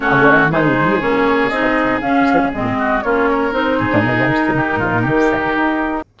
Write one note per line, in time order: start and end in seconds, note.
0.00 0.50 A3
0.00 0.50 C#4
0.00 0.51 F#4
0.00 0.50 C#5
0.51 1.01 G#3
0.51 1.00 D#4
0.51 2.78 G#4
0.51 1.01 C5
1.00 1.50 A#3
1.00 1.50 C#4
1.00 1.49 C#5
1.49 2.01 C4
1.49 2.01 D#4
1.49 1.99 D#5
2.00 2.52 C#4
2.00 2.51 F5
2.53 3.03 G#3
2.53 3.03 C4
2.53 3.02 D#5
2.78 3.03 F#4
3.02 3.52 A#3
3.02 3.51 C#4
3.02 3.29 F4
3.02 3.52 C#5
3.29 3.78 A#4
3.51 3.89 C4
3.51 6.03 D#4
3.51 4.01 C5
3.78 4.54 G#4
3.91 4.03 D4
4.01 5.05 D#4
4.01 6.02 A#4
4.56 4.79 G4
4.79 5.01 F4
5.01 5.55 D#3
5.01 6.02 G4
5.55 6.03 D#4